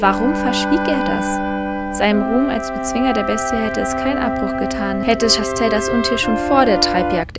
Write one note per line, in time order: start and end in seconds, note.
0.00 2.06 G3
0.00 2.07 D4
0.00 2.07 B4
0.00 2.08 G5
2.06 6.19 C4
2.06 5.17 C4
2.06 5.18 G4
2.06 6.21 E5
5.17 6.20 G4
5.17 6.72 C5
6.20 7.23 D4
6.20 7.23 F4
6.20 7.23 F5
6.72 7.23 B4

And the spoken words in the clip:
warum verschwieg er das? Seinem Ruhm als Bezwinger der Bestie hätte es keinen Abbruch getan, hätte Chastel das Untier schon vor der Treibjagd